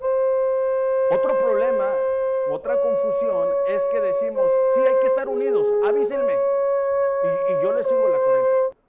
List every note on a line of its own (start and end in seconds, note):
0.00 2.61 C5
2.63 4.34 C#5
4.34 5.21 C5
5.24 6.10 G#4
6.10 7.84 C#5
7.84 8.71 C5